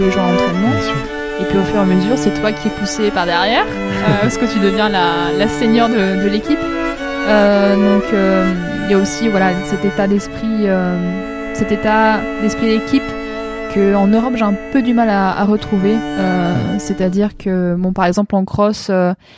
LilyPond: <<
  \new Staff \with { instrumentName = "violin" } { \time 4/4 \tempo 4 = 112 d''4 e''4 fis''2~ | fis''2. e''4~ | e''4 fis''2. | e''4 fis''4 d''4 e''4 |
fis''2. e''4~ | e''1~ | e''1~ | e''4 fis''2. | }
  \new Staff \with { instrumentName = "violin" } { \time 4/4 fis'8 g'8 a'2.~ | a'2 b'2 | a'1~ | a'8 b'8 cis''4 b'4. a'8~ |
a'1~ | a'1~ | a'1~ | a'1 | }
  \new Staff \with { instrumentName = "viola" } { \time 4/4 b4 cis'4 d'2~ | d'1 | cis'4 d'2. | e'4 cis'4 fis'4 e'4 |
d'2. cis'4~ | cis'1~ | cis'1~ | cis'4 d'2. | }
  \new Staff \with { instrumentName = "cello" } { \time 4/4 b4 a4 d'4 d4~ | d4 d'8 cis'8 b8 a8 g4 | a4 d2 d'4 | cis'4 ais4 b4 cis'4 |
d'4 d2 a4~ | a1~ | a1~ | a4 d2. | }
>>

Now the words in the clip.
les jours à l'entraînement. Et puis au fur et à mesure, c'est toi qui es poussé par derrière, euh, parce que tu deviens la, la senior de, de l'équipe. Euh, donc euh, il y a aussi voilà cet état d'esprit, euh, cet état d'esprit d'équipe que en Europe j'ai un peu du mal à, à retrouver. Euh, C'est-à-dire que bon par exemple en cross, euh,